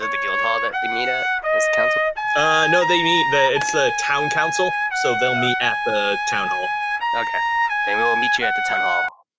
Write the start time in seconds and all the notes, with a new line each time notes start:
0.00 C#5
0.72 F#5
1.43 D#5
2.15 G#5
2.81 A#5
3.54 G#5
4.91 F#5
5.60 G#5
7.01 A#5
7.69 G#5
8.40 F#5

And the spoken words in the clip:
it the guild hall that they meet at? As the council? Uh, no, they meet, the it's the town council, so they'll Oh. meet at the town hall. Okay. Then we will meet you at the town hall